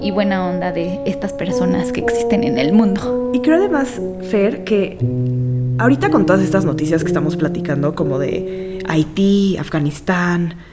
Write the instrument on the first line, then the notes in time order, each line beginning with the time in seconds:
tuba
0.00 C#4
1.48 B3
2.00 A#3
3.01 B3
3.95 F#3
5.00 B2
5.99 D#3
7.01 F3
7.96 F#3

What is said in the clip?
y buena onda de estas personas que existen en el mundo. Y creo además, Fer, que ahorita con todas estas noticias que estamos platicando, como de Haití, Afganistán,